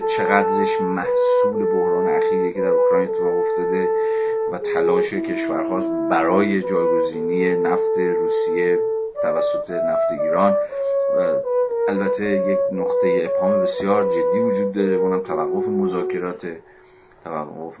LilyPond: \new Staff \with { instrumentName = "horn" } { \time 4/4 \tempo 4 = 118 a'2 b'4 a'4~ | a'4 b'4 a'2~ | a'4 gis'4 e'2~ | e'4 b'4 a'2~ |
a'2 d''4 e''4 | d''4 cis''4. b'8 ais'8 b'8 | cis''4 b'4 cis''4 b'4~ | b'4 ais'4 fis'2 | }